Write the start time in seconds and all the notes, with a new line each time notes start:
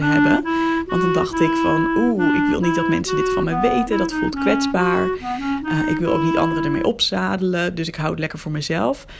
0.00 D4
0.42 E4
0.85 F#4
1.29 E4
2.15 D4
2.59 E4
3.04 F#4
3.47 B3
3.88 E4
4.09 D#4
4.31 C#4
4.75 F#4
5.19 B3
5.38 C#4
5.61 D#4
6.02 E4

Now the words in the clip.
hebben. Want dan dacht ik van, oeh, ik wil niet dat mensen dit van mij weten, dat voelt kwetsbaar. Uh, ik wil ook niet anderen ermee opzadelen, dus ik hou het lekker voor mezelf.